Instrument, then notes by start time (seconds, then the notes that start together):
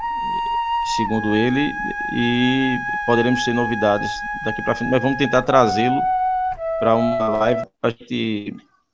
flute
0.00 A#5
1.07 G#5
5.45 F#5
6.57 E5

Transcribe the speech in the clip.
segundo ele, e poderemos ter novidades daqui para frente, mas vamos tentar trazê-lo para uma live para gente